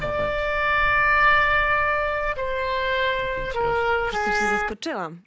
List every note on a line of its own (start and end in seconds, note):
0.00 2.35 D5
2.36 3.53 C5
3.53 4.12 A#4
4.12 4.71 G#4